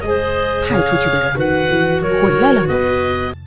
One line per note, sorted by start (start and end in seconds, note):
0.00 0.68 G#3
0.00 1.34 G#4
0.00 0.68 C5
0.00 0.66 D#5
0.68 1.34 C#3
0.68 1.34 C#5
0.68 1.38 F5
1.34 1.67 D#3
1.34 3.32 F#4
1.34 2.01 B4
1.34 2.02 F#5
1.70 2.01 E3
2.01 2.66 F#3
2.01 2.66 A#4
2.01 2.68 C#5
2.66 3.34 B3
2.66 3.32 B4
2.66 3.34 D#5